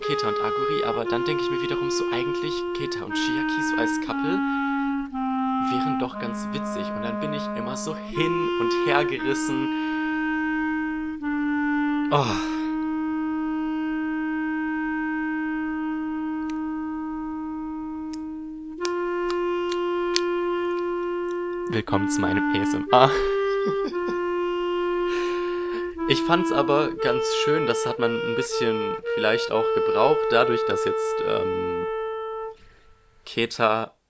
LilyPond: \new Staff \with { instrumentName = "clarinet" } { \time 4/4 \tempo 4 = 59 gis'4 f'2 dis'4 | cis'4 c'4 gis2 | f'4 dis'2 d'4 | dis'1~ |
dis'2~ dis'8 f'4.~ | f'4. d'4 g'4 f'8~ | f'4. e'4 a'4 ais'8 | a'8 ais'8 a'2. | }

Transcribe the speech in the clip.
Keta und Aguri, aber dann denke ich mir wiederum so eigentlich Keta und Chiaki so als Couple wären doch ganz witzig und dann bin ich immer so hin und her gerissen. Oh. Willkommen zu meinem ASMR. Ich fand's aber ganz schön, das hat man ein bisschen vielleicht auch gebraucht, dadurch, dass jetzt ähm, Keta